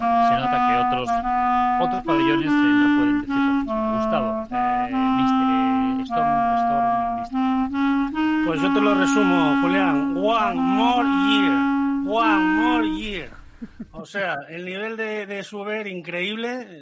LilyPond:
\new Staff \with { instrumentName = "clarinet" } { \time 4/4 \tempo 4 = 148 ais4 b4. ais8 b4~ | b4 e'4 d'2 | cis'4 a2 b4 | c'2. ais4~ |
ais2 c'4 cis'4 | dis'4 cis'2.~ | cis'4. ais8 c'4 cis'4~ | cis'2 dis'2 | }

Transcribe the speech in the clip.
se nota que otros otros pabellones eh, no pueden decir lo mismo. Gustavo, eh, eh, Storm, Storm Mystic. Pues yo te lo resumo, Julián. One more year. One more year. O sea, el nivel de, de Suber increíble.